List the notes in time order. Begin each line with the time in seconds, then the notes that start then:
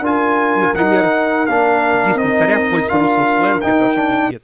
0.00 D4 F4 A#4 G#5
0.74 D#4 F#5
1.46 A#3 D4 F5
2.14 C4 D#4 D#5
2.88 D4 F4 F5
3.61 D#4 G5
3.95 D4